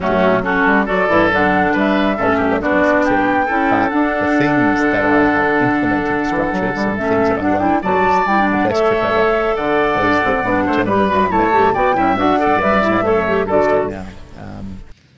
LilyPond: <<
  \new Staff \with { instrumentName = "flute" } { \time 4/4 \tempo 4 = 138 fis'4 a'4 d''4 fis''4 | e''2 d''4 g''4~ | g''4 fis''2.~ | fis''1 |
e''4 fis''8 g''8 a''4 g''8 fis''8 | e''2 fis''2~ | fis''4 b''4 a''4 g''4 | fis''4 e''2 d''4 | }
  \new Staff \with { instrumentName = "oboe" } { \time 4/4 cis'4 fis'4 a'2 | b'4 a'8 g'8 fis'4 g'4 | a'1~ | a'1~ |
a'2 d''2 | cis''2 d''2~ | d''8 c''8 b'4 cis''4 d''8 e''8~ | e''8 d''4. cis''4 a'4 | }
  \new Staff \with { instrumentName = "clarinet" } { \time 4/4 a4 cis'4 fis'8 e'8 d'4~ | d'4 cis'4 d'2 | e'4 d'2.~ | d'1 |
cis'4 d'8 e'8 fis'4 e'16 d'8. | a'1 | d'4 g'8 fis'8 e'8 g'8 fis'8 e'8 | fis'8 a'8 b'8 e'8 a'8 g'8 fis'4 | }
  \new Staff \with { instrumentName = "bassoon" } { \time 4/4 fis4. g8 fis8 e8 d4 | g4 a4 b2 | cis'4 d'2 d4~ | d2~ d8 e8 fis8 g8 |
a4 d'4 fis4 g4 | a2 d4 d'8 c'8 | b8 a8 g4 a4 b8 cis'8 | d'4 g4 a4 d4 | }
>>